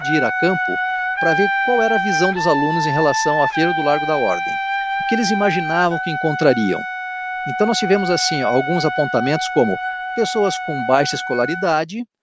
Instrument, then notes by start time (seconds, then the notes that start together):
trumpet
0.00 F#5
1.17 G5
2.35 A5
3.51 G5
5.89 F#5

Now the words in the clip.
de ir a campo, para ver qual era a visão dos alunos em relação à Feira do Largo da Ordem. O que eles imaginavam que encontrariam. Então, nós tivemos, assim, alguns apontamentos como pessoas com baixa escolaridade,